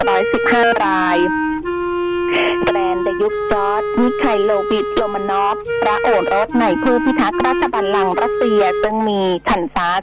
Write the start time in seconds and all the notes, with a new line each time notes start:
0.00 A#4
0.79 D#4
1.62 F4
3.25 G#4
5.65 A#4
6.48 D#4
7.29 F4
7.72 G4
8.10 G#4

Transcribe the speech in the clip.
615 ราย แกรนดยุคจอร์ดมิไคโลวิดโลมานอฟพระโอรสในผู้พิทักษ์ราชบัลลังก์รัสเซีย ซึ่งมีพรรษา